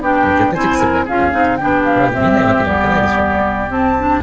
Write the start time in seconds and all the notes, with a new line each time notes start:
0.00 B3 D4 G4 G5
0.53 C4 E4 C5 G#5
0.78 A#4
1.04 C#4 F4 G#4 F5
1.31 C4 D#4
1.56 D4 G4 G5
1.63 B3
1.84 F5
2.12 C4 E5
2.65 G3 B3 D5
3.69 C4 A5
3.98 D4